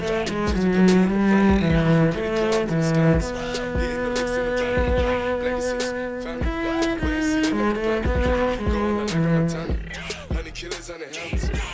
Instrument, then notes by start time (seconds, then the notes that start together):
cello
0.00 A3
0.29 G#3
0.54 F#3
1.08 G3
1.60 E3
2.15 A3
2.69 E3
3.20 B3
6.44 E4
6.98 D#4
7.51 G#3
7.75 A3
8.06 B3
8.58 G#3
9.10 E3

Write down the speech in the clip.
just to lean the family. Credit cards in the scammers, hitting the licks in the van. Legacies, family, see, look like a panda. Going out like a Montana, honey killers on the helmets.